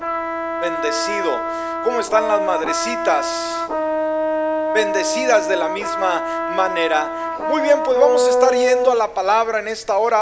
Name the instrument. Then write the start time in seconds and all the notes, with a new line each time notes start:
trombone
0.00 E4
2.11 D#4
2.66 E4
3.70 D#4
5.81 E4
7.40 D#4
7.91 B3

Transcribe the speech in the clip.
Bendecido. ¿Cómo están las madrecitas? Bendecidas de la misma manera. Muy bien, pues vamos a estar yendo a la palabra en esta hora.